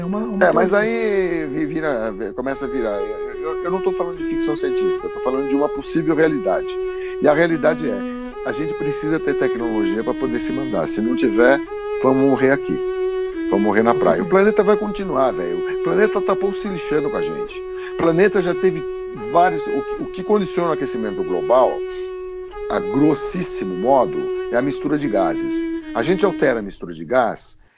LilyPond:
\new Staff \with { instrumentName = "viola" } { \time 4/4 \tempo 4 = 72 fis'2. gis'4 | fis'4 e'8 fis'8 gis'4 fis'4~ | fis'4 b4 gis'4 fis'8 e'8 | dis'4 e'4 gis'4 fis'4 |
e'8 fis'8 gis'4 fis'2 | gis'4 fis'2 gis'4 | fis'2. gis'4 | fis'2 e'4 dis'4 | }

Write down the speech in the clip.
É, uma, uma é mas aí vira, começa a virar. Eu, eu, eu não estou falando de ficção científica, eu estou falando de uma possível realidade. E a realidade é, a gente precisa ter tecnologia para poder se mandar. Se não tiver, vamos morrer aqui. Vamos morrer na praia. O planeta vai continuar, velho. O planeta tá pouco se lixando com a gente. O planeta já teve vários. O, o que condiciona o aquecimento global, a grossíssimo modo, é a mistura de gases. A gente altera a mistura de gás,